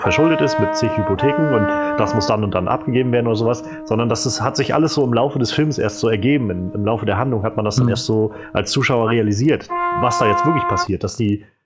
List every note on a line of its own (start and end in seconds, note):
0.04 1.17 D#4
1.17 2.32 D4
2.32 9.67 D#4
9.69 10.87 F4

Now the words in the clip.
verschuldet ist mit zig Hypotheken und das muss dann und dann abgegeben werden oder sowas, sondern das ist, hat sich alles so im Laufe des Films erst so ergeben. In, Im Laufe der Handlung hat man das dann mhm. erst so als Zuschauer realisiert, was da jetzt wirklich passiert, dass die,